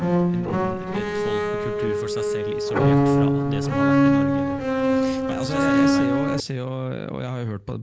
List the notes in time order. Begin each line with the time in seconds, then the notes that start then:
0.00 F3
0.51 F#3
0.93 G#3
2.78 C#3
3.69 C#4
4.59 C4
5.48 C#4